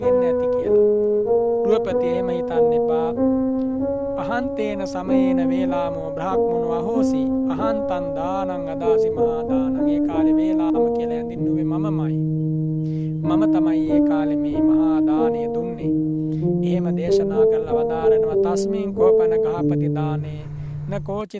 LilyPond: \new Staff \with { instrumentName = "tuba" } { \time 4/4 \tempo 4 = 95 b4 gis4 ais4 b4 | ais4 c'4 cis'2 | c'4 cis'4 ais4 c'4 | cis'2 a8 ais8 c'8 d'8 |
dis'4 ais4 dis2~ | dis4 dis'4 d'4 dis'4 | ais4 dis4 f4 g8 a8 | ais8 a8 g4 a4 d4 | }